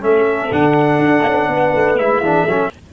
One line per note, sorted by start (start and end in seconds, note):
0.00 0.51 A3
0.00 0.49 C#4
0.00 1.50 A4
0.00 0.52 E5
0.51 0.98 D3
0.51 1.98 D4
0.51 1.98 F#5
0.98 1.23 D4
1.24 1.48 C#4
1.48 1.72 B3
1.48 2.22 B4
1.75 1.98 A3
1.98 2.20 G#3
1.98 2.23 E4
1.98 2.70 E5
2.20 2.45 E3
2.20 2.47 D4
2.20 2.45 G#4
2.45 2.70 F#3
2.45 2.70 C#4
2.45 2.69 A4